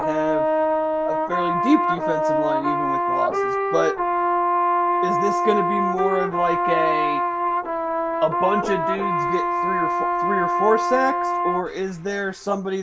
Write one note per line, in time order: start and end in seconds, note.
0.00 1.30 D#4
1.30 1.97 F4
1.97 2.63 D#4
2.63 3.30 F4
3.32 3.97 G4
3.97 5.97 F4
5.97 6.30 G4
6.31 7.64 F4
7.64 8.31 E4
8.31 8.64 F4
8.65 8.98 E4
8.98 11.65 F4